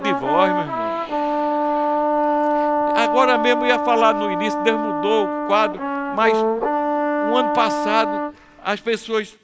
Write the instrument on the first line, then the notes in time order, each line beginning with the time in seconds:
trombone
0.00 C#4
0.25 D4
0.66 E4
1.09 D4
5.77 C#4
6.19 A3
6.63 D4